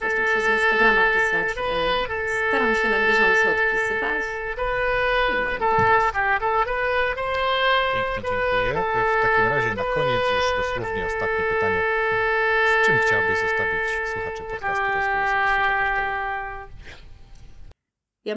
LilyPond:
\new Staff \with { instrumentName = "oboe" } { \time 4/4 \tempo 4 = 115 a'2. b'4 | a'1~ | a'8. b'2 a'4 g'16~ | g'16 a'8 b'4 c''2 b'16~ |
b'8. a'2 b'4~ b'16~ | b'8. a'2.~ a'16~ | a'1 | g'1 | }